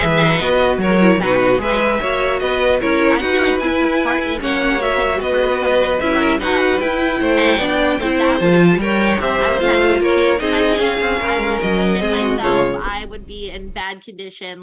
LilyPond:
<<
  \new Staff \with { instrumentName = "violin" } { \time 4/4 \tempo 4 = 150 e''4 dis''4 cis''4 b'4 | e''2 dis''4 cis''4 | fis''4 gis''2 fis''4 | e''4 dis''2 e''4 |
fis''4 g''2.~ | g''4 a''4 g''4 e''4 | f''4 cis''4 dis''4 f''4~ | f''4 dis''2 cis''4 | }
  \new Staff \with { instrumentName = "violin" } { \time 4/4 b'2 ais'4 fis'4 | b'4 cis''4 b'4 ais'4 | b'2. cis''4~ | cis''4 b'2~ b'8 ais'8 |
b'2 c''4 d''4 | c''2 cis''4 c''4~ | c''4 ais'4 gis'2 | ais'2 gis'8 fis'8 f'4 | }
  \new Staff \with { instrumentName = "viola" } { \time 4/4 gis'4 fis'4. e'8 dis'4 | gis'4 fis'2 e'4 | fis'4 e'2 cis'4 | fis'2. e'4 |
fis'4 e'2 d'4 | e'4 f'4 ais'4 g'4 | f'2 dis'4 cis'4~ | cis'2 c'4 gis4 | }
  \new Staff \with { instrumentName = "cello" } { \time 4/4 e4 b4 fis4 b,4 | gis4 ais4 b4 cis'4 | dis'4 e'2 ais4~ | ais4 b2 cis'4 |
dis'4 e'4 a4 b4 | c'4 f4 g4 c'8 ais8 | a4 ais4 c'4 cis'8 c'8 | ais8 gis8 fis4 gis4 cis4 | }
>>